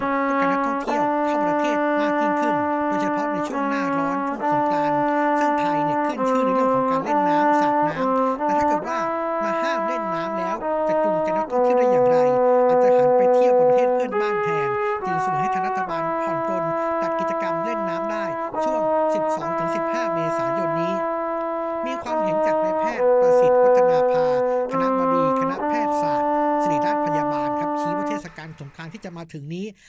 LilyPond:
\new Staff \with { instrumentName = "trombone" } { \time 4/4 \tempo 4 = 68 cis'4 d'2. | cis'4 d'2 c'4 | d'4 c'8 d'8 e'2 | dis'4 b2. |
gis'4 fis'4 e'2~ | e'4 dis'4 e'2~ | e'4 dis'4 b2 | c'4 d'2. | }